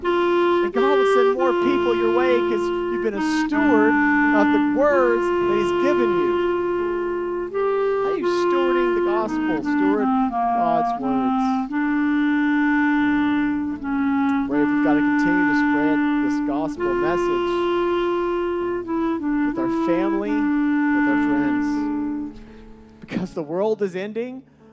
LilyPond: \new Staff \with { instrumentName = "clarinet" } { \time 4/4 \tempo 4 = 86 f'4 g'4 f'2~ | f'8 dis'8 d'2 f'4~ | f'2~ f'8. g'4 f'16~ | f'4~ f'16 dis'8 d'8 c'8 ais4 c'16~ |
c'8. d'2. cis'16~ | cis'8. d'2.~ d'16 | f'2. e'8 d'8 | e'4 d'2. | }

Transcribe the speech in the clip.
And God will send more people your way because you've been a steward of the words that He's given you. How are you stewarding the gospel? Steward God's words. Brave, we've got to continue to spread this gospel message with our family, with our friends. Because the world is ending?